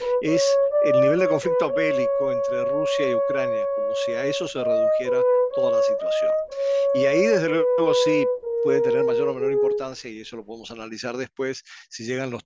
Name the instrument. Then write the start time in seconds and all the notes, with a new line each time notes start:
horn
0.00 B4
0.25 C#5
0.71 D5
1.16 C#5
1.43 B4
1.67 C#5
4.55 D#5
5.03 B4
5.50 C#5
5.98 D#5
6.48 C#5
7.44 B4
8.42 A#4
9.36 G#4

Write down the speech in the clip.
es el nivel de conflicto bélico entre Rusia y Ucrania, como si a eso se redujera toda la situación. Y ahí, desde luego, sí puede tener mayor o menor importancia y eso lo podemos analizar después si llegan los